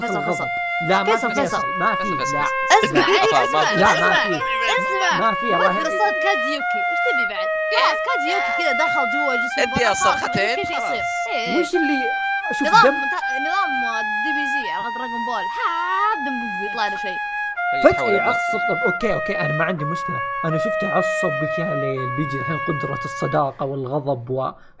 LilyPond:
\new Staff \with { instrumentName = "trumpet" } { \time 4/4 \tempo 4 = 82 f''2 cis''4 c''4 | cis''4 dis''4 c''4 cis''4 | dis''4 f''4 dis''4 f''4~ | f''4 g''4 f''2 |
g''4 gis''4 g''4 gis''4 | ais''2 gis''2 | f''2 dis''4 cis''4 | dis''2 cis''2 | }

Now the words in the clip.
قدرة فيصل لا ما في فيصل. فيصل ما في فيصل، لا. اسمع اسمع. لا، ما اسمع في. اسمع ما في الله مثل صوت كاجيوكي وش تبي بعد؟ خلاص كاجيوكي كذا دخل جوا جسم اديها صرختين، خلاص. إيه. وش اللي شوف نظام دم نظام دي بي زي على دراجون بول حاب دم بوف يطلع له شيء فجأة يعصب. طب أوكي أوكي أنا ما عندي مشكلة. أنا شفته عصب قلت يا ليل بيجي الحين قدرة الصداقة والغضب وحب